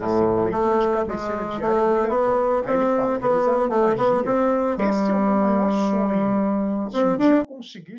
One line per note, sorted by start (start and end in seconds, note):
0.00 0.51 A2
0.51 1.04 A3
1.08 1.60 G#3
1.60 2.09 A3
2.09 2.62 B3
2.66 3.20 C4
3.21 3.69 B3
3.69 3.95 A3
3.97 4.23 B3
4.25 4.77 C4
4.77 6.89 G3
6.93 7.18 C4
7.18 7.44 D4